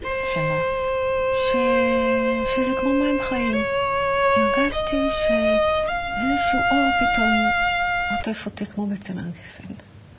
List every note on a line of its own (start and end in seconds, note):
0.03 3.52 C5
3.52 4.70 C#5
4.72 5.88 D#5
5.88 8.23 F5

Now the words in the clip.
שמה? ש... שזה כמו מים חיים. הרגשתי שאיזשהו אור פתאום עוטף אותי כמו בצמר גפן.